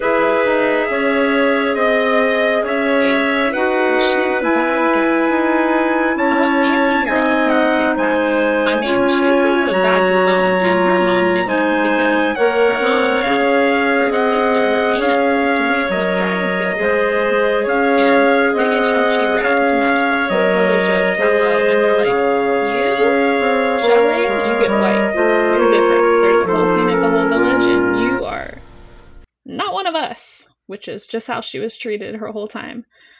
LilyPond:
<<
  \new Staff \with { instrumentName = "trumpet" } { \time 4/4 \tempo 4 = 68 e''2 dis''4 e''4 | fis''4 gis''2 a''4 | gis''8 fis''8 gis''2 ais''4~ | ais''4 gis''4 fis''4 f''4 |
fis''4 f''4 dis''2 | f''4 fis''4 f''4 dis''4~ | dis''4 f''2. | dis''4 cis''4 c''8 ais'4. | }
  \new Staff \with { instrumentName = "clarinet" } { \time 4/4 b'4 cis''4 dis''4 cis''4 | b'2. cis''4 | dis''4 c''4 cis''2~ | cis''4 c''4 cis''2 |
dis''4 cis''2 c''4 | cis''4 dis''4 cis''2 | c''4 cis''2.~ | cis''8 c''4 ais'8 a'4 f'4 | }
  \new Staff \with { instrumentName = "clarinet" } { \time 4/4 gis'1 | fis'4 e'2. | dis'2 f'4 fis'4 | f'4 dis'4 ais'4 gis'4~ |
gis'2 ais'4 gis'4~ | gis'2. ais'4 | gis'2. ais'4~ | ais'8 f'4. dis'8 cis'4. | }
  \new Staff \with { instrumentName = "bassoon" } { \time 4/4 e'8 dis'8 cis'4 c'4 cis'4 | dis'4 e'4 dis'4 cis'4 | c'4 gis4 cis'4 fis4~ | fis4 gis4 ais8 c'8 cis'4 |
c'4 cis'4 fis4 gis4 | cis'4 c'4 cis'4 fis4 | gis4 cis4 cis'8 c'8 ais8 gis8 | g8 a8 ais4 f4 ais,4 | }
>>